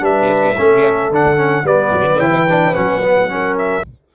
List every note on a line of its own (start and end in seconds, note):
0.00 0.55 G3
0.00 0.55 D4
0.00 0.56 B4
0.00 1.13 E5
0.56 1.11 A3
0.56 1.11 C#4
0.56 1.64 A4
1.11 1.63 D3
1.11 1.36 D4
1.11 1.66 F#5
1.36 1.64 C#4
1.63 1.91 G3
1.63 2.19 B3
1.63 3.28 B4
1.63 2.19 D5
1.92 2.18 F#3
2.18 2.72 E3
2.18 2.47 E4
2.18 2.74 G5
2.49 2.74 D4
2.74 3.84 F#3
2.74 3.01 C#4
2.74 3.56 F#5
3.02 3.28 B3
3.28 3.83 C#4
3.28 3.84 A#4
3.58 3.84 E5